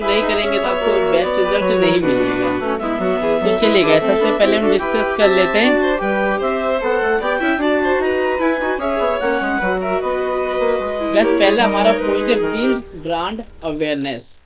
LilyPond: <<
  \new Staff \with { instrumentName = "clarinet" } { \time 4/4 \tempo 4 = 150 e''2. d''4 | cis''4 b'2 e''4~ | e''1 | g''4 a''2 g''4 |
e''4 fis''4 g''4 a''4 | ais''4 gis''4 e''4 fis''4~ | fis''8 e''8 dis''2. | cis''4 dis''8 cis''8 b'4 ais'4 | }
  \new Staff \with { instrumentName = "violin" } { \time 4/4 b'4 cis''2~ cis''8 b'8~ | b'8 ais'8 fis'2 e'8 fis'8 | gis'8 a'8 b'8 gis'8 a'4 g'8 a'8 | b'4 e''4 d''8 c''8 b'4 |
c''2 d''8 e''8 d''8 c''8 | b'2 cis''2 | b'8 ais'8 b'2. | g'8 gis'8 ais'4. gis'4 g'8 | }
  \new Staff \with { instrumentName = "viola" } { \time 4/4 gis'2 fis'4. g'8 | fis'8. e'16 d'4. cis'8 b4~ | b4 e'8 d'8 c'8 d'8 e'8 fis'8 | g'2 fis'4 g'4~ |
g'4 a'4 g'8 e'8 fis'4~ | fis'4 e'8 fis'8 gis'4 cis'4 | fis'2.~ fis'8 e'8~ | e'4 dis'2. | }
  \new Staff \with { instrumentName = "bassoon" } { \time 4/4 e'8 dis'8 cis'8 b8 ais4 b4 | fis4 b,4 b8 a8 gis8 fis8 | e8 fis8 gis8 e8 a8 b8 c'8 d'8 | e'4 c'4 d'4 g4 |
c'4 b8 a8 b8 cis'8 d'4 | dis'4 e'8 dis'8 cis'8 b8 ais8 gis8 | fis4 b4. ais8 gis4 | ais8 gis8 g4 gis4 dis4 | }
>>